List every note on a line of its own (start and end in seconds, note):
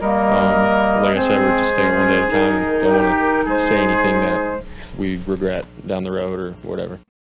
0.00 1.15 G3
0.00 1.12 A#3
0.00 1.14 A#4
0.00 1.15 D#5
1.12 2.29 G#3
1.12 1.69 C4
1.12 2.87 G#4
1.12 2.31 C5
1.76 2.27 C#4
2.27 3.44 D#3
2.27 4.58 D#4
2.27 3.47 A#4
2.88 3.44 G4
3.44 4.62 G#3
3.44 4.60 G#4
3.44 4.64 C5